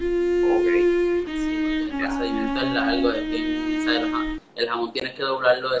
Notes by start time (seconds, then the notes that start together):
0.00 F4
1.27 D#4
1.90 C#4
3.13 D#4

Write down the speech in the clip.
Ok. Sí, porque el Ya. procedimiento es largo, es bien, o sea, el, ja- el jamón tienes que doblarlo de